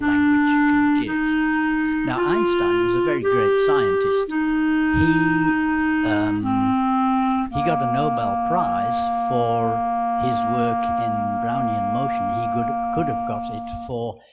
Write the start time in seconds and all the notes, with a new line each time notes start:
0.00 D4
1.05 D#4
2.15 F4
3.21 G4
4.27 D#4
6.41 C4
7.50 A#3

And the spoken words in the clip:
language can give. Now, Einstein was a very great scientist. He, um, he got a Nobel Prize for his work in Brownian motion. He could, could have got it for